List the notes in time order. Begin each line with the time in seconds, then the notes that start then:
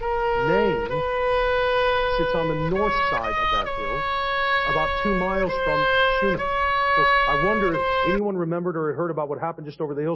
0.00 A#4
0.89 B4
2.74 C#5
3.23 D#5
3.64 C#5
5.47 C5
6.38 C#5
7.72 C5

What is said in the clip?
Nain sits on the north side of that hill, about two miles from Shunem. So I wonder if anyone remembered or heard about what happened just over the hill